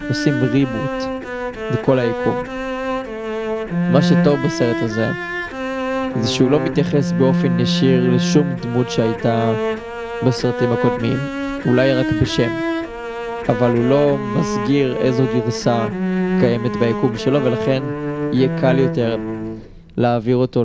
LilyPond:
\new Staff \with { instrumentName = "cello" } { \time 4/4 \tempo 4 = 98 d'4 c'4 b8 a8 b4 | c'4 a4 f4 e'4 | f'4 c'4 c4 f4~ | f2 ais4 a4 |
ais4 b4 cis'4 dis'4 | e'4 ais4 b8 a8 gis4 | a4. gis8 fis4 gis4 | a4 d4 e4 a,4 | }